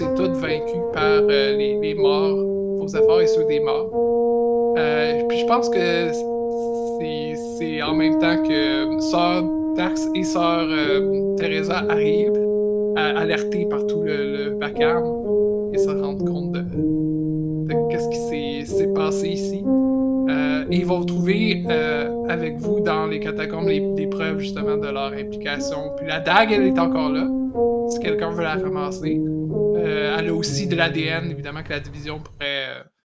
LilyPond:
\new Staff \with { instrumentName = "tuba" } { \time 4/4 \tempo 4 = 61 c'8 ais8 gis4 g4 a4 | ais1 | dis'2. g4 | gis2. ais8 gis8 |
g8 f8 dis4 ais4 g4 | c'4 f4 ais4 gis4 | g4 gis4 cis'4 c'4 | ais8 gis8 fis8 dis8 gis4 cis4 | }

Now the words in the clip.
et toutes vaincus par euh, les, les morts, faux efforts et ceux des morts. Puis je pense que c'est en même temps que Sœur Dax et Sœur euh, Teresa arrivent, euh, alertés par tout le, le vacarme et se rendent compte de, qu'est-ce qui s'est- passé ici. Euh, et ils vont trouver euh, avec vous dans les catacombes des preuves justement de leur implication. Puis la dague, elle est encore là, si quelqu'un veut la ramasser. Euh, elle a aussi de l'ADN, évidemment, que la division pourrait euh,